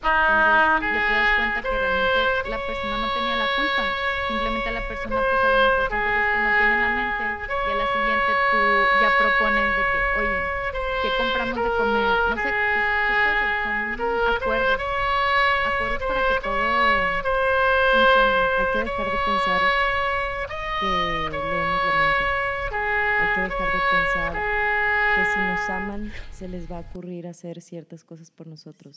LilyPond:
\new Staff \with { instrumentName = "oboe" } { \time 4/4 \tempo 4 = 74 dis'4 gis'4 c''4 cis''4~ | cis''2~ cis''16 c''4 gis'8.~ | gis'4~ gis'16 cis''2~ cis''8.~ | cis''4~ cis''16 c''4 ais'4 gis'8.~ |
gis'4~ gis'16 ais'8 c''8 cis''4. c''16~ | c''16 cis''4 c''2 cis''8.~ | cis''4~ cis''16 dis''4 cis''4.~ cis''16 | gis'4 cis''4 gis'2 | }